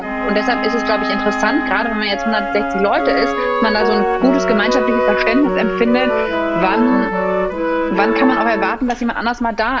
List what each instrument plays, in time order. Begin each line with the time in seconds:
0.00 bassoon G#3, clarinet C4, oboe G#4, flute D#5
2.10 bassoon C#4, clarinet C#4, flute F5
2.52 bassoon C#3
2.94 bassoon C#4, clarinet G#4, oboe C#5
3.34 bassoon B3, flute C#5
3.75 bassoon A#3, clarinet F#4, flute F#5
4.19 bassoon F#3, oboe A#4, flute E5
4.59 bassoon B3, oboe B4, flute D#5
5.42 bassoon F#3, oboe A#4, flute C#5
5.84 bassoon B3, oboe B4, flute D5
6.07 bassoon A3
6.26 bassoon G#3, clarinet E4, flute E5
6.68 bassoon A3, oboe A4, flute C#5
6.89 bassoon G3
7.10 bassoon F#3, clarinet F#4, flute D5
7.48 bassoon G#3, clarinet E4, oboe B4
7.55 flute B4
7.92 bassoon A3, oboe A4, flute C#5